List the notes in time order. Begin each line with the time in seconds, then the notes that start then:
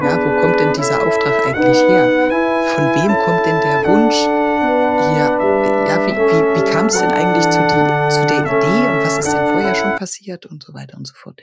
0.00 B3 D4 G#4 B4
0.74 C#4 E4 A4 E5
1.53 B3 D#4 B4 F#5
2.30 E4 G#5
3.06 C#4 A4 A5
3.84 D4 F#5
4.61 B3 B4
5.38 G3 E5
6.14 A3 C#4 A4
6.54 G3
6.92 F#3 D4 F#5
7.30 E3
7.71 D3
8.45 A3 C#4 E5
9.23 D4 F#5
9.61 C#4 E4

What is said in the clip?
Ja, wo kommt denn dieser Auftrag eigentlich her? Von wem kommt denn der Wunsch, hier ja, wie, wie, wie kam es denn eigentlich zu, die, zu der Idee und was ist denn vorher schon passiert und so weiter und so fort.